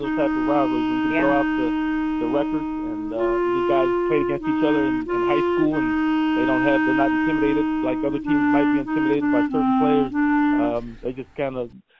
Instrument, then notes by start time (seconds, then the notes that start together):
clarinet
0.00 D#4
3.16 F4
4.39 D#4
5.06 F4
5.69 D#4
8.22 D4
8.83 D#4
9.17 D4
9.48 C4
10.10 D4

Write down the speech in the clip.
those type of rivalries where you can yeah. throw out the the records. And uh, these guys played against each other in, in high school, and they don't have they're not intimidated like other teams might be intimidated by certain players. Um, they just kind of